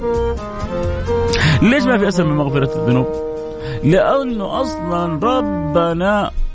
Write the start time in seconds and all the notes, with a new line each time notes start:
0.00 A#3
0.35 G#3
0.67 F3
1.05 A#3
1.40 G#3
1.77 G3
2.11 F3
2.45 D#3
4.51 D#4
5.19 D4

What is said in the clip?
ليش ما في أسهل من مغفرة الذنوب؟ لأنه أصلا ربنا